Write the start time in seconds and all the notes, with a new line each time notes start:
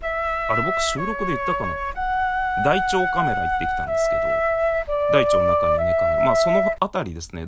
0.02 E5
0.96 C#5
1.94 F#5
3.87 E5
4.87 D5
5.78 E5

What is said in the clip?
あれ僕収録で言ったかな大腸カメラ行ってきたんですけど、大腸の中にね、カメラ。まあそのあたりですね。